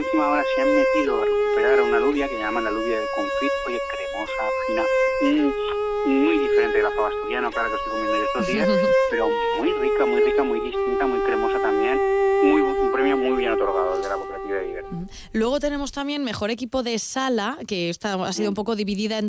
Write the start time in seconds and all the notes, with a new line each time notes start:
0.00 C5
1.06 G#4
2.16 C#5
4.26 C5
5.37 G#4
7.52 C#5
8.59 C5
9.10 A#4
9.63 G#4
10.70 G4